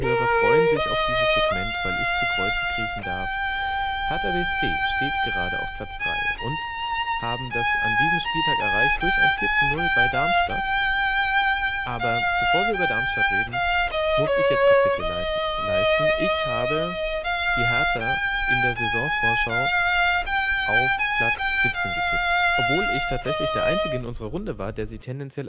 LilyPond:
\new Staff \with { instrumentName = "violin" } { \time 4/4 \tempo 4 = 80 ais'4 dis''4 f''2 | g''1 | gis''8 ais''4. gis''4 ais''8 gis''8 | g''8 gis''8 g''8 f''8 g''2 |
f''4 g''4 f''8 dis''8 cis''4 | dis''2. f''4 | g''4 gis''4 f''4 g''4 | gis''8 g''8 f''2 dis''4 | }